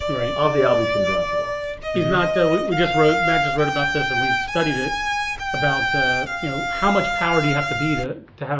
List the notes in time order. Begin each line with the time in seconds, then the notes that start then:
0.00 D5
1.82 D#5
2.71 F5
3.58 G5
4.47 G#5
5.39 G5
6.26 F5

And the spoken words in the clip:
Right. Ozzy Albies can drive the ball. He's not. Uh, we, we just wrote. Matt just wrote about this, and we've studied it about uh, you know how much power do you have to be to to have